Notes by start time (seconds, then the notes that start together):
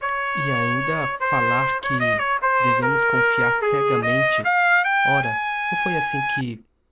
0.01 C#5
1.20 C5
1.82 C#5
1.99 D#5
2.19 C#5
2.42 C5
2.82 A#4
3.61 G#4
4.01 D#5
4.44 F5
4.84 G5
5.23 G#5